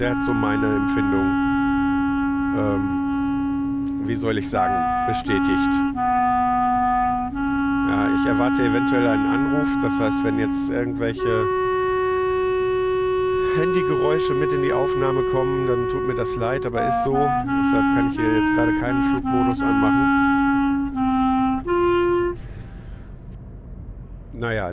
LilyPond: \new Staff \with { instrumentName = "clarinet" } { \time 4/4 \tempo 4 = 86 cis'1~ | cis'2~ cis'8 b4 cis'8~ | cis'8 b2 cis'4.~ | cis'1 |
fis'1~ | fis'1 | ais8 b8 cis'4 dis'4 cis'8 c'8 | cis'2 c'4 f'4 | }